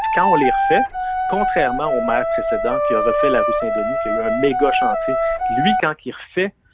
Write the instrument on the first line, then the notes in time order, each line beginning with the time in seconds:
flute
0.00 A5
0.42 G5
0.91 F#5
1.82 E5
2.69 D5
3.59 E5
4.49 F#5
4.93 E5
5.38 F#5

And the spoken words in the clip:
Puis quand on les refait, contrairement au maire précédent qui a refait la rue Saint-Denis, qui a eu un méga chantier. Puis lui, quand il refait,